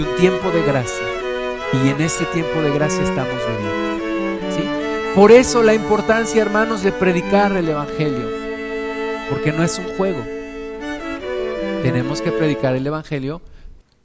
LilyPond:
<<
  \new Staff \with { instrumentName = "violin" } { \time 4/4 \tempo 4 = 150 dis''4 e''4 fis''8. e''16 dis''4 | e''4 fis''4 d''4 cis''4 | d''4 e''4 cis''4 d''4 | e''4 fis''2.~ |
fis''2 g''4 e''4~ | e''1~ | e''2. fis''8 e''8 | d''2 cis''2 | }
  \new Staff \with { instrumentName = "violin" } { \time 4/4 b'2 cis''4 b'4~ | b'4 cis''4 b'4 ais'4 | b'2 a'2~ | a'1~ |
a'4 b'2 a'4~ | a'1~ | a'1 | b'2 a'2 | }
  \new Staff \with { instrumentName = "viola" } { \time 4/4 fis'4 gis'4 fis'2 | gis'4 fis'2.~ | fis'4 e'2 d'4~ | d'8 cis'8 d'2.~ |
d'2. cis'4~ | cis'1~ | cis'2. d'8 e'8 | fis'4 e'2. | }
  \new Staff \with { instrumentName = "cello" } { \time 4/4 b4 gis4 ais4 b4 | ais8 gis8 ais4 b4 fis4 | b8 a8 gis4 a8 g8 fis8 d8 | a4 d2. |
d'4 b4 g4 a4~ | a1~ | a2. d'8 cis'8 | b8 a8 g8 e8 a2 | }
>>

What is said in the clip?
un tiempo de gracia y en ese tiempo de gracia estamos viviendo. ¿Sí? Por eso la importancia, hermanos, de predicar el evangelio, porque no es un juego. Tenemos que predicar el evangelio